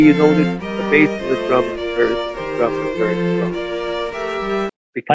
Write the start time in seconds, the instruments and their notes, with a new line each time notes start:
0.00 cello F3, viola C4, violin A4 F5
0.59 cello G3, viola G4, violin A#4 D#5
1.18 cello A3, viola F4, violin C5
1.75 cello A#3, violin A#4 D5
2.35 cello D#3, viola G4, violin C5
2.91 cello F3, viola F4, violin A4
3.51 cello A#3, violin A#4 D5
4.12 cello A3, viola G4, violin E5
4.41 cello G3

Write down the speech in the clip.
you notice the bass and the drum is very drums are very strong. Because